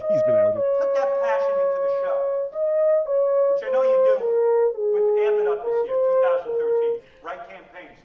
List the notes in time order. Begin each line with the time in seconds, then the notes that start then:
0.00 D#5
0.55 C#5
2.52 D#5
3.05 C#5
3.64 C5
4.19 A#4
4.74 G#4
5.63 A#4
5.87 C5
6.45 A#4